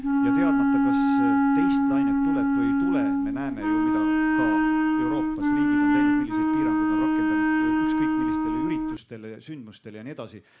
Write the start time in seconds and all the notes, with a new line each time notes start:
0.00 C#4
3.58 D#4
5.37 D4
6.26 D#4